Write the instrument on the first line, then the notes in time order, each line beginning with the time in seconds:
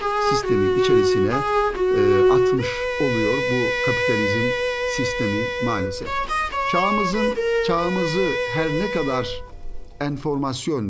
viola
0.00 G#4
0.43 F#4
1.30 G#4
1.74 F#4
2.58 B4
6.06 C#5
6.28 D#5
6.51 C#5
7.13 B4
7.35 A#4
7.77 B4